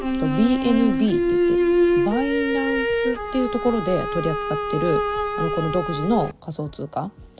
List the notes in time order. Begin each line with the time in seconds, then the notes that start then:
0.00 C4
1.09 F4
2.11 A#4
3.15 G#4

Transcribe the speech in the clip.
BNB って言って バイナンスっていうところで取り扱ってるあのこの独自の仮想通貨